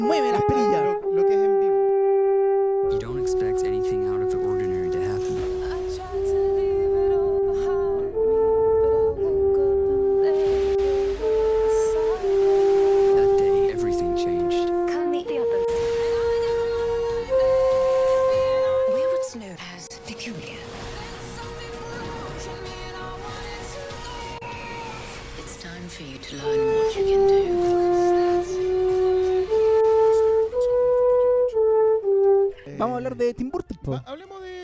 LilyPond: \new Staff \with { instrumentName = "horn" } { \time 4/4 \tempo 4 = 59 gis'4 g'2 fis'4~ | fis'2 g'2 | a'4 g'2 a'4 | g'4. f'4. ais'4~ |
ais'4 c''2 ais'4~ | ais'1~ | ais'2 a'8 g'8 f'4 | fis'4 a'4 b'4 a'8 g'8 | }